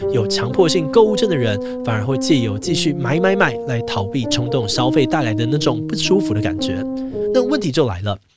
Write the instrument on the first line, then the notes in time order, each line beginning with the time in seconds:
tuba
0.00 G3
0.49 C4
1.05 B3
2.08 C4
2.65 F3
3.13 A#3
4.22 D4
4.46 A#3
4.75 D#4
5.53 D#3
6.04 D#4
6.58 C4
7.12 G#3